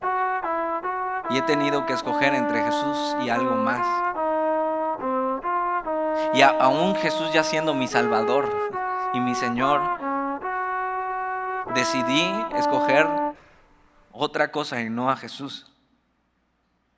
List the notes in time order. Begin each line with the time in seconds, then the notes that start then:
0.02 F#4
0.43 E4
0.83 F#4
1.24 E4
2.04 D4
3.33 C4
3.75 F4
4.15 D#4
5.00 C4
5.43 F4
5.84 D#4
7.91 G#4
8.72 F#4
9.60 F4
9.99 C#4
10.41 F#4
11.68 E4
12.51 D4